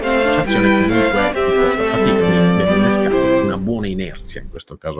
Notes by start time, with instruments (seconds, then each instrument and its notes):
0.00 cello A3, viola C4, violin C5 F5
0.23 viola D4
0.46 cello G3, viola E4, violin B4 G5
0.88 cello A3, violin C5 F5
1.11 cello B3, viola D4, violin D5
1.33 cello C4, viola C4, violin G4 E5
1.56 cello B3
1.77 cello A3, violin A4
1.98 cello G3
2.19 cello F3, violin D5
2.66 cello G3, viola B3, violin G4
3.10 cello C3, viola E4, violin C5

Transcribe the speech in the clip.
Questa azione comunque ti costa fatica, quindi abbiamo innescato una buona inerzia in questo caso